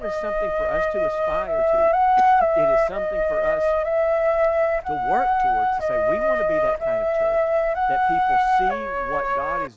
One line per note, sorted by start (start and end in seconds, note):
0.00 1.45 D#5
1.46 1.93 E5
1.93 2.41 F#5
2.41 2.89 E5
2.91 3.84 D#5
3.84 4.81 E5
4.83 5.80 F#5
5.80 6.77 D#5
6.79 7.74 E5
7.74 8.70 F#5
8.70 9.66 C#5